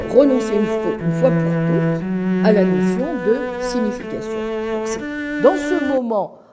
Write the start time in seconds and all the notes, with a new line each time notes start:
0.00 A3
1.00 E3
2.01 F#3
3.00 B3
4.01 A3
5.00 D4